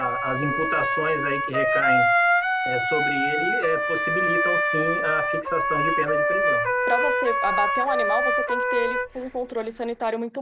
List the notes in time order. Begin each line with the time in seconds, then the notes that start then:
0.00 C#5
1.53 D#5
1.82 F5
2.42 F#5
3.62 D5
5.45 C#5
6.07 D5
6.64 B4
7.24 C#5
7.87 D5
8.48 B4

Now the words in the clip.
a, as imputações aí que recaem é, sobre ele é, possibilitam sim a fixação de pena de prisão. Para você abater um animal, você tem que ter ele com um controle sanitário muito